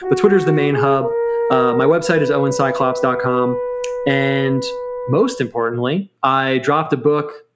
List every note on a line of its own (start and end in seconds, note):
0.01 0.72 F#4
0.72 0.97 G#4
1.01 1.97 A#4
1.97 5.55 B4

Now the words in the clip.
But Twitter's the main hub. Uh, my website is owencyclops.com. And most importantly, I dropped a book.